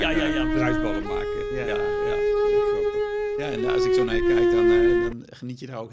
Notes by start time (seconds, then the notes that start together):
0.00 D#4
1.04 G#4
3.57 F#4
4.09 F4